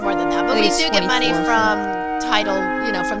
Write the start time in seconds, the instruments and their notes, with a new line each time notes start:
0.00 bassoon D4, clarinet F4, oboe A#4, flute F5
0.79 bassoon D#4, clarinet D#4, flute G5
1.62 flute F#5
2.38 bassoon C4, oboe G#4, flute G#5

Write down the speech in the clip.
more than that, but we do get money 24 for- from title. You know, from